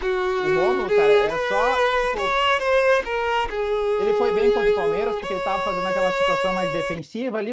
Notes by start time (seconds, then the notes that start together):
0.01 F#4
0.88 G#4
1.29 B4
2.17 C#5
2.59 C5
3.04 A#4
3.50 G#4
5.22 C#5